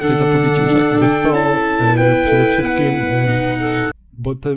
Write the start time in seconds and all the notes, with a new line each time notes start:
0.00 D3 D4 A4 F#5
0.66 D4
1.00 G5
1.30 C#4 E4 A5
1.96 B3 B4 G5
2.25 A3
2.62 B3 F#5
3.26 B2 D#4
3.60 A4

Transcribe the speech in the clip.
w tej zapowiedzi urzekło. Wiesz co, e, przede wszystkim bo